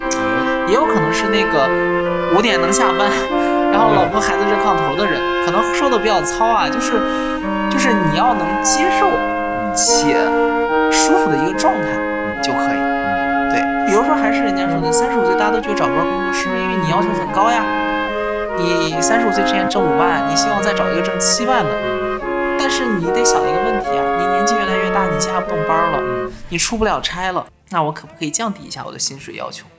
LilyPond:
<<
  \new Staff \with { instrumentName = "flute" } { \time 4/4 \tempo 4 = 73 c''2~ c''8 d''8 e''4 | f''4 g''4 gis''2~ | gis''4 ais''4 gis''8 g''8 f''4~ | f''4 g''4 c''4 f''4~ |
f''2 fis''4 gis''4 | ais''4 gis''4 dis''4 f''4 | fis''8 f''8 dis''2 cis''4 | fis''4 f''4 dis''2 | }
  \new Staff \with { instrumentName = "oboe" } { \time 4/4 g'4 a'4. b'8 c''4~ | c''8 b'8 c''2. | dis''4 cis''4 c''2 | ais'2 gis'2~ |
gis'2 ais'4 cis''4~ | cis''4 c''4. ais'8 gis'4 | cis''2 c''4 gis'4 | ais'8 c''8 cis''2 c''4 | }
  \new Staff \with { instrumentName = "clarinet" } { \time 4/4 e'2 f'4 g'4 | f'4 g'4 f'2 | dis'1 | d'4 dis'2 cis'4~ |
cis'2~ cis'8 dis'8 f'4 | fis'8 f'8 dis'4 gis'8 fis'8 f'8 dis'8 | cis'4 ais'4 gis'8 fis'8 f'4 | fis'4 gis'4 a'4 gis'8 fis'8 | }
  \new Staff \with { instrumentName = "bassoon" } { \time 4/4 c'4 a4 f4 c'4 | d'4 e'4 f'2 | c'4 g4 gis2 | ais4 dis4 gis4 cis4~ |
cis4 cis'4 ais4 cis'4 | fis4 gis2 cis'8 c'8 | ais8 gis8 fis4 gis4 cis4 | dis4 cis4 fis4 gis4 | }
>>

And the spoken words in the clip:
哎，也有可能是那个五点能下班，然后老婆孩子热炕头的人，可能说的比较糙啊，就是就是你要能接受且舒服的一个状态就可以。嗯，对，比如说还是人家说的，三十五岁大家都觉得找不着工作，是不是因为你要求很高呀？对对对，你三十五岁之前挣五万，你希望再找一个挣七万的，嗯但是你得想一个问题啊，你年纪越来越大，你加不动班了，嗯你出不了差了，那我可不可以降低一下我的薪水要求？